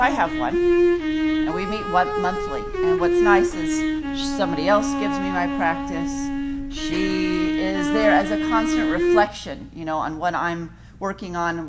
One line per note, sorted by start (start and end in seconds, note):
0.00 0.24 C#4
0.25 0.50 D#4
0.51 0.99 F4
0.99 1.49 D#4
1.49 2.73 G#4
2.73 2.98 F#4
3.00 3.50 F4
3.52 4.02 D#4
4.02 6.76 C#4
6.76 7.74 D#4
7.74 8.23 D4
8.23 8.97 D#4
8.97 9.22 F4